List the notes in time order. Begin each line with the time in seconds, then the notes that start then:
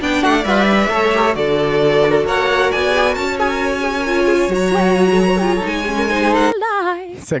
0.00 B3 D4 D5 G5
0.23 A3 F#5
0.43 G3 B4 E5
0.90 A3 A4 C#5
1.13 G4
1.32 D3 F#4 A4 D5
2.25 A#3 C#5 F#5
2.70 B3 D5 G#5
3.14 C#4 C#5 A5
3.39 G#5
4.06 F4
4.48 F#3 F#4 A#5
5.40 F4
5.60 G#3 D#4 G#5
5.85 C#4
6.09 D#4 C5
6.35 F#5